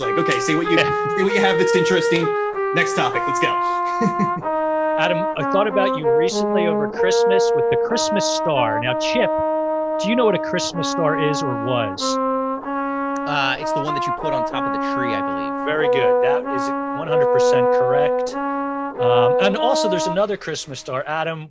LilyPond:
\new Staff \with { instrumentName = "trombone" } { \time 4/4 \tempo 4 = 95 g'4 gis'4 ais'4. gis'8 | g'4 f'2 dis'4~ | dis'8 cis'8 c'8 ais8 gis4 ais4~ | ais8 dis'4 d'8 dis'2~ |
dis'4 cis'2 c'4 | cis'4. dis'8 f'8 dis'8 cis'4~ | cis'4 b4 cis'4 b4~ | b4 cis'4 b4 dis'4 | }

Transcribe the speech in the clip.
like okay, say what you Yeah. say what you have that's interesting. Next topic, let's go. Adam, I thought about you recently over Christmas with the Christmas star. Now, Chip, do you know what a Christmas star is or was? Uh, it's the one that you put on top of the tree, I believe. Very good. That is 100% correct. Um, and also, there's another Christmas star. Adam,